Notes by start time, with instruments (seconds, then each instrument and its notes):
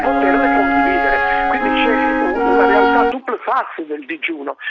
0.00 bassoon C#3, clarinet C#4, oboe G#4, flute F5
0.80 bassoon C#4
1.19 flute F#5
1.57 bassoon C4, clarinet D#4, flute G#5
2.33 bassoon A#3, clarinet C#4, oboe A#4, flute F#5